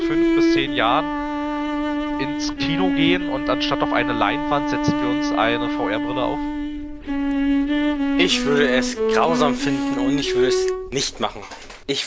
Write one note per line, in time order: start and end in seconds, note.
0.00 0.64 E4
0.64 2.56 D4
2.56 3.18 C#4
3.18 7.01 D4
7.07 7.68 C#4
7.68 7.96 D4
7.96 8.28 C#4
8.30 8.94 B3
8.95 9.26 A3
9.26 9.58 B3
9.60 10.23 C#4
10.23 10.87 F#4